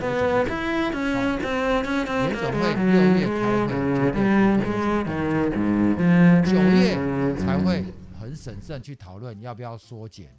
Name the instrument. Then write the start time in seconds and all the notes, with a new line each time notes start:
cello
0.00 B3
0.49 E4
0.92 C#4
1.43 C4
1.84 C#4
2.07 C4
2.33 A#3
2.53 G#3
2.75 F#3
3.24 G#3
3.69 C#3
4.13 G3
4.64 G#3
5.05 D#3
5.54 G#2
5.98 F3
6.45 F#3
6.90 C#3
7.37 F#2